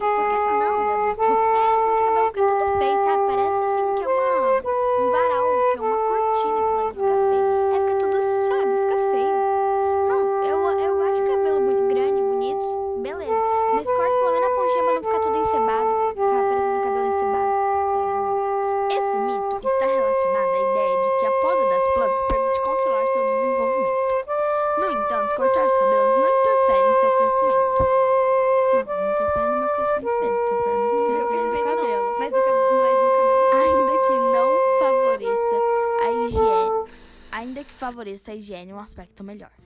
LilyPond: \new Staff \with { instrumentName = "saxophone" } { \time 4/4 \tempo 4 = 52 gis'4 a'4 g'4. c''8 | b'4 a'4 g'2~ | g'2.~ g'8 a'8 | b'4 a'4 g'2~ |
g'4 c''2.~ | c''4 d''4 c''2~ | c''4 d''4 ais'2 | c''2~ c''8 ais'4 a'8 | }